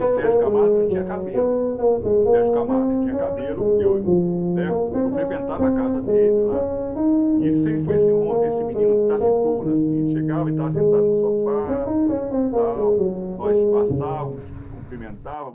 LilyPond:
\new Staff \with { instrumentName = "tuba" } { \time 4/4 \tempo 4 = 134 b8 ais8 gis4 fis4 b4 | ais8 gis8 ais4 c'4 cis'4 | gis8 g8 f4. ais8 c'8 cis'8~ | cis'8 c'4 gis4 cis'4 dis'8~ |
dis'8 dis4 gis4 ais4 gis8~ | gis8 ais4 dis2~ dis8 | gis2 cis'8 dis'8 cis'8 c'8 | ais8 gis8 fis4 gis4 cis4 | }